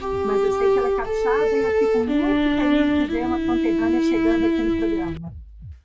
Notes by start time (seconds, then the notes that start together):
0.00 G4
1.04 A4
2.07 D4
3.08 E4